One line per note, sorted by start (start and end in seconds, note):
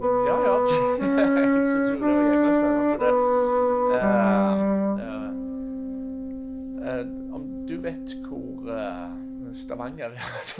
0.00 0.97 B3
0.97 1.97 C#4
2.00 2.98 D4
2.98 3.98 B3
4.00 4.99 G3
4.99 9.98 C4